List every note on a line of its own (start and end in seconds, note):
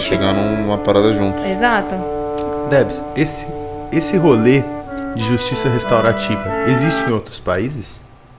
0.00 0.65 C#4
0.00 0.68 E4
0.00 5.19 A4
0.00 0.66 E5
0.66 6.49 D4
0.66 1.95 D4
0.66 5.82 F#5
1.95 3.89 D3
3.91 4.85 D4
4.85 5.17 C#4
5.19 5.49 B3
5.19 6.48 B4
5.49 5.82 A3
5.82 6.45 G3
5.82 7.10 E5
6.45 7.10 A3
6.45 7.10 C#4
6.45 6.81 A4
6.82 7.10 G4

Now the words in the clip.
chegar numa parada junto. Exato. Debs, esse, esse rolê de justiça restaurativa existe em outros países?